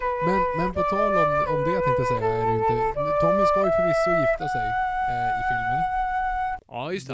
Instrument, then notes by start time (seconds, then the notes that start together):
flute
0.00 B4
0.75 D5
1.46 B4
2.20 A4
2.95 D5
3.63 E5
4.39 F#5